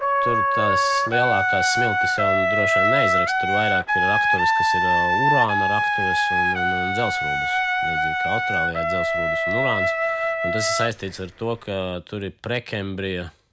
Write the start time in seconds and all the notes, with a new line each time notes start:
0.00 C#5
1.11 F#5
2.18 E5
3.27 F#5
3.86 G#5
4.37 A5
5.48 G#5
6.55 F#5
8.74 E5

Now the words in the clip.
tur tās lielākās smiltis jau nu, droši vien neizrakst. Tur vairāk ir raktuves, kas ir uh, urāna raktuves un, un, un dzelsrūdas. Līdzīgi kā Austrālijā ir dzelsrūdas un urāns. Un tas ir saistīts ar to, ka tur ir prekembrija